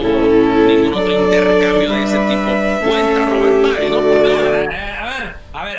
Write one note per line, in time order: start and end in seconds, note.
0.00 0.93 A2
0.00 0.96 C#4
0.00 0.95 E4
0.00 0.92 A4
0.92 1.86 F#3
0.92 2.81 D4
0.92 1.88 A4
0.92 1.86 D5
1.86 2.79 G3
1.86 2.82 B4
1.86 3.74 E5
2.79 3.73 A3
2.79 3.75 C#4
2.79 3.29 A4
3.29 3.76 G4
3.74 4.71 D3
3.74 4.70 A3
3.74 4.71 F#4
3.74 4.68 D5